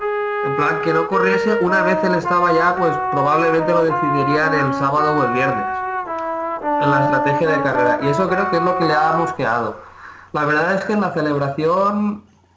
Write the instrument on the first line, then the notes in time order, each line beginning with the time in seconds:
trombone
0.00 G#4
1.11 A#4
1.67 D#4
2.24 F4
2.76 F#4
3.58 D#4
3.89 F4
4.41 C#4
4.97 F#4
6.06 E4
6.61 D4
7.44 C#4
7.73 D4
8.00 E4
8.28 F#4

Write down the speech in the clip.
En plan, que no corriese, una vez él estaba ya, pues probablemente lo decidirían el sábado o el viernes. En la estrategia de carrera. Y eso creo que es lo que le ha mosqueado. La verdad es que en la celebración,